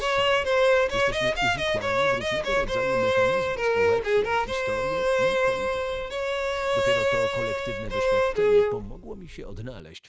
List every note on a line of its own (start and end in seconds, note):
0.00 0.44 C#5
0.44 0.89 C5
0.89 1.12 C#5
1.12 1.34 D#5
1.36 1.57 F5
1.57 1.79 D#5
1.81 2.20 C#5
2.20 2.43 D#5
2.44 2.66 C#5
2.67 3.56 C5
3.56 4.01 A#4
4.04 4.24 G#4
4.24 4.46 A#4
4.47 6.10 C5
6.10 7.87 C#5
7.89 8.34 C5
8.35 8.80 G#4